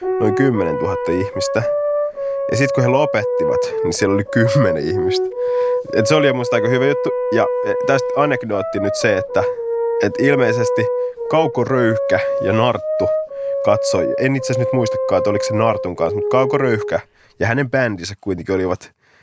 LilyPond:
\new Staff \with { instrumentName = "horn" } { \time 4/4 \tempo 4 = 113 fis'4 b'4. cis''8 d''4 | cis''2 b'4 a'8 b'8 | cis''4 fis'4 b'4 cis''4 | b'1 |
e''8 dis''8 cis''8 b'8 ais'4 b'4~ | b'4 ais'8. b'16 cis''2 | dis''4 cis''2 c''4~ | c''2 gis'2 | }